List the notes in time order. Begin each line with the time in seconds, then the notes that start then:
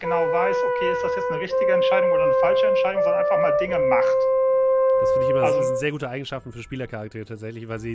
0.02 B4
1.49 C5
2.93 D5
3.68 C5